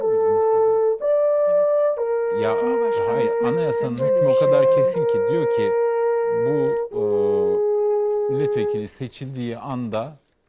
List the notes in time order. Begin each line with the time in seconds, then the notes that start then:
0.00 A4
1.00 D5
1.97 A#4
3.97 C5
4.94 A#4
6.91 G#4